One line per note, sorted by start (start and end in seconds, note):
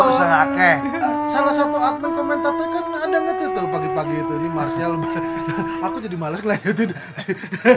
0.00 1.00 C#4
1.01 2.00 D4
2.00 3.00 E4
3.00 4.00 F#4
4.00 6.00 E4